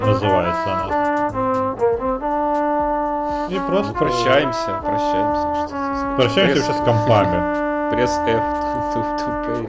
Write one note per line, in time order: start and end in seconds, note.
0.00 0.21 C4
0.23 0.43 D4
0.43 0.87 E4
0.89 1.33 D4
1.33 1.76 C4
1.78 1.98 A#3
1.98 2.20 C4
2.20 3.51 D4
3.51 3.94 C#4
3.94 4.38 F4
4.40 4.82 E4
4.82 5.69 D4
5.69 6.57 C#4
6.57 9.63 D4